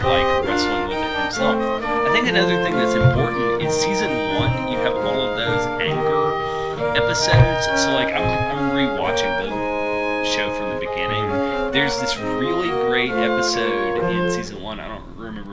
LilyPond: <<
  \new Staff \with { instrumentName = "oboe" } { \time 4/4 \tempo 4 = 133 dis''4 f''4 g''4 f''8 dis''8 | d''4 c''4 f''4 d''4 | g''2. f''4~ | f''4 dis''2 f''4 |
g''2 gis''4 f''4 | g''4 gis''2. | dis''4 f''4 fis''8 f''8 dis''4~ | dis''4 f''4 cis''4 c''4 | }
  \new Staff \with { instrumentName = "horn" } { \time 4/4 c''4 ais'2 c''4 | ais'4 a'4 c''4 ais'4~ | ais'2 c''2 | ais'2. d''4 |
dis''2. cis''4~ | cis''4 c''2.~ | c''4 cis''2 gis'4 | ais'4 c''4 ais'4. a'8 | }
  \new Staff \with { instrumentName = "saxophone" } { \time 4/4 g'4 f'4 dis'8 d'8 c'4 | d'8 dis'8 f'2. | dis'1 | d'4 g'2 ais'4~ |
ais'2 gis'2 | ais'4 dis'2. | gis'2 ais'4 dis'8 f'8 | fis'4 f'2. | }
  \new Staff \with { instrumentName = "double bass" } { \time 4/4 c'4 d'4 dis'4 a4 | ais4 f4 a4 ais4 | dis4 dis'8 d'8 c'8 ais8 gis4 | ais4 dis2 ais4 |
dis'4 cis'4 c'4 cis'4 | ais4 gis2.~ | gis4 cis'8 c'8 ais4 c'4 | ais4 a4 ais4 f4 | }
>>